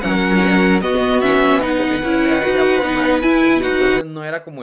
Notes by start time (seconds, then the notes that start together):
0.00 F#3 C#4 A#4 F#5
0.81 B3 F#4 D#5
1.20 C#4 E5
1.60 D#4 B4 F#5
2.03 C#4 E4
2.41 D#4 F#4
2.82 B3 D#4
3.21 E4 G#5
3.61 D#4 F#4 F#5